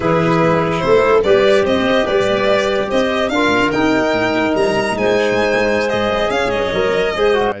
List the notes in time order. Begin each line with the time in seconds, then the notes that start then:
0.00 E3 E4 G#4 B4
0.78 A3 A4 C5
1.23 G3 G4 B4 D5
1.63 C4 C5 D#5
2.04 G3 B4 D5
2.88 C4 C5 D#5
3.29 D4 F4 A#4 F5
3.71 D#4 G5
4.54 G3 A#5
4.95 G#3 C5 G#5
5.88 G#4 D#5
6.30 C#4 C#5 F5
6.50 D#5
6.72 F#3 A#4
7.14 G#3 G#4 C5
7.34 F#4